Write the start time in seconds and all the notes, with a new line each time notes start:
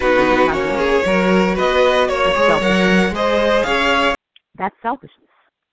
0.00 B3 D#4 F#4 B4
0.49 A#3 C#4 C#5
0.77 G#4
1.05 F#3 F#4 A#4
1.55 B3 B4 D#5
2.08 A#3 C#5
2.34 G#3 G#4
2.60 F#3 A#4 F#5
3.10 G#3 G#4 C5 D#5
3.63 C#4 C#5 F5